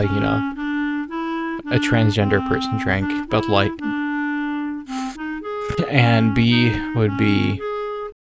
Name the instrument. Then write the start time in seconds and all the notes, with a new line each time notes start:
clarinet
0.01 C#4
0.55 D4
1.08 E4
1.62 D4
2.18 C4
2.98 D4
3.27 E4
3.77 D4
4.85 C4
5.14 D#4
5.41 G#4
5.92 C#4
6.48 D#4
7.03 C#4
7.57 G#4